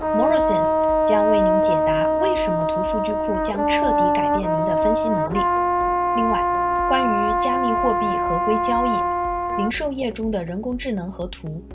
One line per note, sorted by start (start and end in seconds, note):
0.00 3.53 D#4
3.54 4.42 D4
4.42 5.30 D#4
5.31 9.71 F4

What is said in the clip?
Morrisons 将为您解答为什么图数据库将彻底改变您的分析能力。另外，关于加密货币合规交易、零售业中的人工智能和图、